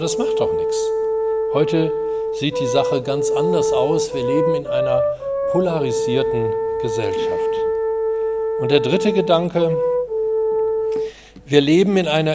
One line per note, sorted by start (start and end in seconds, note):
0.00 2.50 A4
2.50 3.03 B4
3.03 4.09 A4
4.09 4.62 B4
4.64 5.17 D5
5.19 5.68 C#5
5.68 9.53 A4
9.56 10.07 B4
10.07 11.14 A4